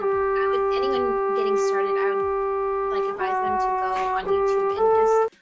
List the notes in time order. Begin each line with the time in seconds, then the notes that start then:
0.00 G4
3.19 F#4
4.26 G4
4.77 A4